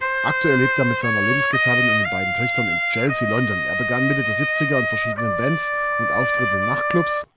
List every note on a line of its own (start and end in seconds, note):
0.00 1.02 C5
1.02 1.52 C#5
1.52 2.04 D#5
2.04 3.08 F5
3.08 5.15 D#5
5.17 7.24 D5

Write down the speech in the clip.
Aktuell lebt er mit seiner Lebensgefährtin und den beiden Töchtern in Chelsea, London. Er begann Mitte der 70er in verschiedenen Bands und Auftritten in Nachtclubs.